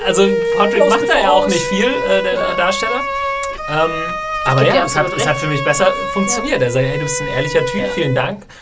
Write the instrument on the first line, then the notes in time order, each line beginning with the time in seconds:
viola
0.00 A#4
1.19 B4
2.36 C#5
3.57 D#5
4.73 C#5
6.49 B4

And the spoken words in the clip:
also Podrick Close macht da ja auch nicht viel, äh, der, der Darsteller. Ähm, aber ja, es hat, es hat für mich besser funktioniert. Er sagt, hey, du bist ein ehrlicher Typ, Ja. vielen Dank.